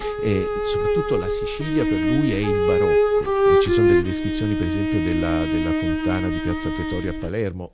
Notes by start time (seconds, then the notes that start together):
0.00 G#4
1.60 D#4
2.43 G#4
3.25 G4
3.66 F4
4.04 D#4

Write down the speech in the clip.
e soprattutto la Sicilia per lui è il barocco. Eh, ci sono delle descrizioni per esempio della, della fontana di Piazza Pretoria a Palermo